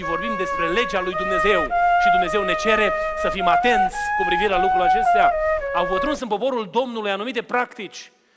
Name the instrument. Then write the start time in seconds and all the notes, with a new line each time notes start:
flute
0.01 C#5
1.12 D#5
1.69 F5
2.24 D#5
3.38 F5
3.60 F#5
3.92 G#5
4.50 F#5
5.05 F5
5.31 D#5
5.60 C#5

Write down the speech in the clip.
vorbim despre legea lui Dumnezeu. Și Dumnezeu ne cere să fim atenți cu privire la lucrurile acestea. Au pătruns în poporul Domnului anumite practici